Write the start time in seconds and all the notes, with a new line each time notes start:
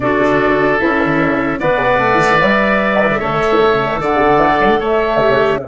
0.00 D4 F#4 A4 D5
0.78 C#4 E4 E5
1.59 B3 B4 D5 F#5
1.98 A3
2.40 G3 E5
3.19 A3 A4 C#5
4.00 D3 D5 F#5
4.79 A3 C#5 E5
5.19 G4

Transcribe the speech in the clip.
que se implementó como una herramienta importantísima para el diagnóstico de tumores por imagen a través de la